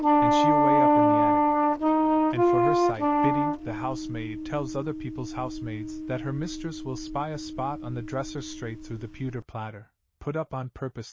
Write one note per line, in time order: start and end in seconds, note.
0.00 1.76 D4
1.78 2.33 D#4
2.33 2.92 F4
2.96 3.55 D4
3.55 9.42 D#4